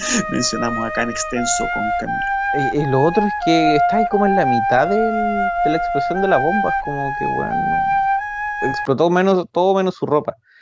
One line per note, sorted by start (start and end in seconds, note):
0.00 1.35 D#5
1.35 2.03 F5
2.05 2.73 G5
2.77 3.40 G#5
3.40 4.08 F5
4.09 4.77 G5
4.77 6.13 F5
6.13 6.82 G5
6.82 7.49 G#5
7.49 8.18 G5
8.18 8.85 G#5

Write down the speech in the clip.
mencionamos acá en extenso con Camilo. Y, lo otro es que está ahí como en la mitad de la explosión de la bomba, es como que, bueno, explotó menos, todo menos su ropa.